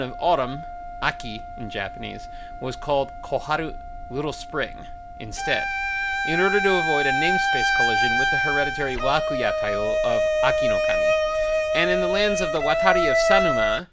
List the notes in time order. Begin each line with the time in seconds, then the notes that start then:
0.00 F5
5.36 G5
8.99 D#5
12.59 E5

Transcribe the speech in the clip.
of autumn Aki in Japanese, was called Koharu, Little Spring, instead, in order to avoid a namespace collision with the hereditary Wakuya title of Aki no Kami. And in the lands of the Watari of Sanuma,